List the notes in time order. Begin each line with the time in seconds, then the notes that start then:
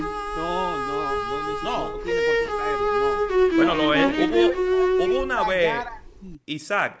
0.00 G#4
2.07 A#4
2.47 G#4
3.29 F#4
3.50 E4
3.73 D#4
3.92 C#4
4.12 D#4
4.32 F4
4.53 F#4